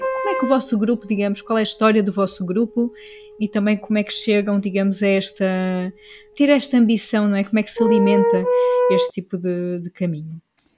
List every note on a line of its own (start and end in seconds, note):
0.00 0.65 C5
0.65 7.73 G#4
7.76 8.42 A#4
8.42 9.10 B4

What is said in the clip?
Como é que o vosso grupo, digamos, qual é a história do vosso grupo e também como é que chegam, digamos, a esta ter esta ambição, não é? Como é que se alimenta este tipo de, de caminho?